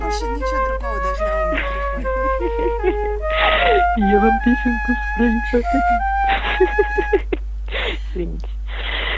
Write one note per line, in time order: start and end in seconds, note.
0.00 0.19 G#4
0.19 0.39 A#4
0.40 0.80 C5
0.81 1.18 C#5
1.18 1.58 D#5
1.61 2.01 C#5
2.03 2.39 C5
2.39 2.78 A#4
2.78 3.18 G#4
3.19 3.58 D#5
3.58 3.98 F5
4.00 4.39 G5
4.39 5.59 G#5
5.63 5.98 F5
5.98 6.38 G5
6.39 7.19 G#5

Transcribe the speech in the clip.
больше ничего другого даже на ум не приходит. Я вам песенку спою. Извините.